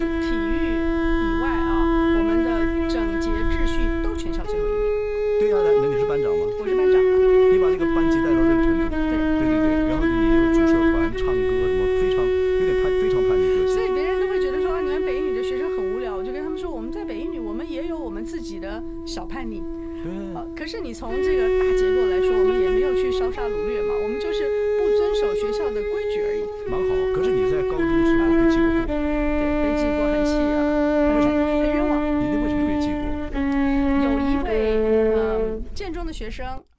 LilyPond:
\new Staff \with { instrumentName = "viola" } { \time 4/4 \tempo 4 = 54 e'1 | gis'2 fis'4 e'4 | dis'4 e'4 fis'2~ | fis'2. e'4~ |
e'2. fis'4~ | fis'4 gis'2. | fis'4 e'4 d'2~ | d'2 cis'4 a4 | }